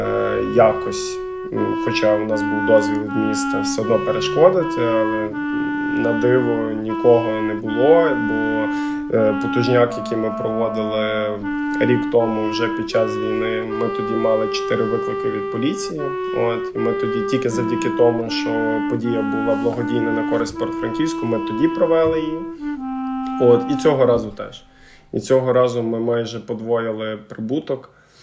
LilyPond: \new Staff \with { instrumentName = "clarinet" } { \time 4/4 \tempo 4 = 79 fis'2 e'4 d'4 | cis'4 fis'4 e'4 d'4~ | d'4 e'4 d'2 | cis'4 a2 d'4 |
e'4 fis'4 g'2~ | g'4 fis'4 g'4 e'4 | d'4 cis'4 d'4 e'4~ | e'4.~ e'16 d'16 c'2 | }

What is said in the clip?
якось. Хоча у нас був дозвіл від міста все одно перешкодити, але на диво нікого не було. Бо е, потужняк, який ми проводили рік тому, вже під час війни, ми тоді мали чотири виклики від поліції. От і ми тоді, тільки завдяки тому, що подія була благодійна на користь Порт-Франківську, ми тоді провели її. От і цього разу теж. І цього разу ми майже подвоїли прибуток.